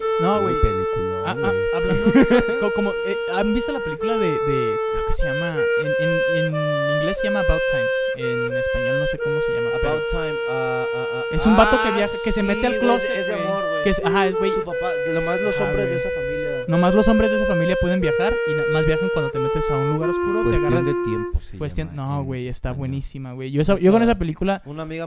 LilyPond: \new Staff \with { instrumentName = "clarinet" } { \time 4/4 \tempo 4 = 90 a'2 ais'2~ | ais'2 a'4.~ a'16 c''16~ | c''16 ais'8 c''4 d''4 c''4~ c''16~ | c''16 ais'8 c''4 ais'2~ ais'16~ |
ais'2. c''4 | d''4 g'8 a'8 b'2~ | b'4 c''2 ais'4~ | ais'4 a'4 f'2 | }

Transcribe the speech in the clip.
No, Muy güey. película, Ah, ah, güey. hablando de eso, co- como, eh, ¿han visto la película de, de- creo que se llama, en, en, en inglés se llama About Time, en español no sé cómo se llama, pero About Time. ah, ah, ah. es un vato que Ah, viaja, que se mete al closet, Es de amor, güey. que es- ajá, es, güey, Su papá, lo más los Ajá, hombres de esa familia. nomás los hombres de esa familia pueden viajar y más viajan cuando te metes a un lugar oscuro, te Cuestión agarras, de tiempo, sí. cuestión, llama no, güey, está buenísima, güey, yo, esa- yo con esa película, Una amiga